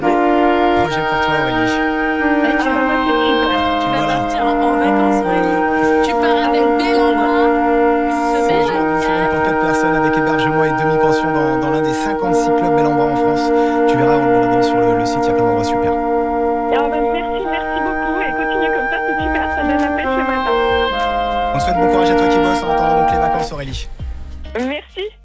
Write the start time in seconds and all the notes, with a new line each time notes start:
0.00 D4 F4 A#4 F5
0.89 D#4 G5
2.19 D4
2.62 C4 C5
3.06 A#3
3.50 G#3 F5
4.38 D4 A#4
4.83 G3
5.23 F3 D#4 G5
5.64 D#3
6.06 A#3 F5
6.14 D4
8.71 D#4 G5
10.45 D#3
12.19 A#3 D4 F5
17.41 D#4 G5
18.27 D#3
19.15 D#4
19.57 D4
20.02 C4 C5
20.45 A#3
20.89 G#3 F5
21.74 A#3 D4 A#4
22.61 D#3 A#3 G5